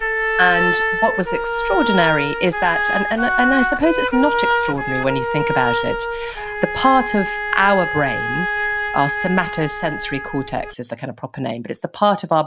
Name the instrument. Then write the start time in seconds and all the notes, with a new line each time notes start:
oboe
0.00 A4
1.25 A#4
2.51 G#4
3.16 F#4
3.82 B4
4.11 A#4
4.77 G#4
5.06 A#4
6.35 G#4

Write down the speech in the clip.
And what was extraordinary is that, and, and, and I suppose it's not extraordinary when you think about it, the part of our brain, our somatosensory cortex is the kind of proper name, but it's the part of our